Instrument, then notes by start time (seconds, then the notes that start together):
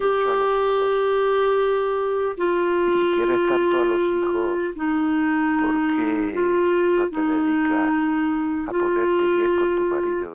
clarinet
0.00 G4
2.37 F4
4.75 D#4
6.32 F4
7.10 D#4
8.70 F4